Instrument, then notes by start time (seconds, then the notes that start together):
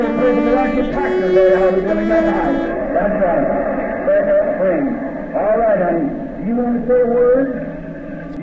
viola
0.00 D4
0.92 F#4
1.86 E4
2.78 D4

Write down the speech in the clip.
her perfect, and she packed her bed out of the building that night. That's right. That's. All right, honey. Do you want to say a word? Do